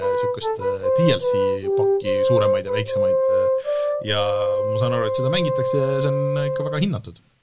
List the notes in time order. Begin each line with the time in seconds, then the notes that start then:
0.00 B4
0.41 A4
0.59 B4
0.81 C5
1.20 B4
1.62 G4
2.03 C5
2.65 B4
2.86 C5
3.64 D5
4.07 C5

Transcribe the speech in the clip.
niisugust DLC pakki, suuremaid ja väiksemaid, ja ma saan aru, et seda mängitakse ja see on ikka väga hinnatud